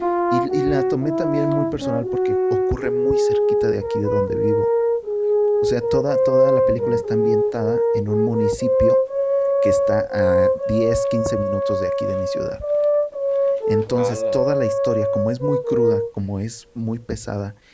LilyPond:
\new Staff \with { instrumentName = "horn" } { \time 4/4 \tempo 4 = 119 f'4 fis'4 e'4. cis'8 | fis'4. gis'2 ais'8 | b'8 ais'4. gis'4. ais'8 | c''4. ais'8 gis'4 ais'4 |
gis'8 ais'8 c''4 cis''2 | c''4 cis''2.~ | cis''4 d''4 cis''4 a'8 b'8 | cis''2~ cis''8 b'8 ais'4 | }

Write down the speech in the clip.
Y, y la tomé también muy personal porque ocurre muy cerquita de aquí de donde vivo. O sea, toda, toda la película está ambientada en un municipio que está a 10, 15 minutos de aquí de mi ciudad. Entonces, toda la historia, como es muy cruda, como es muy pesada